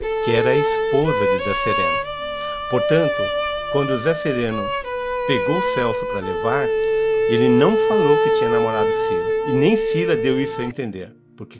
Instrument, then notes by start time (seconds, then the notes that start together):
violin
0.02 A4
1.04 B4
1.38 C#5
2.04 D5
4.50 C#5
4.84 B4
6.21 A4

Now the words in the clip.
que era a esposa de Zé Sereno. Portanto, quando Zé Sereno pegou Celso para levar, ele não falou que tinha namorado Sila, e nem Sila deu isso a entender, porque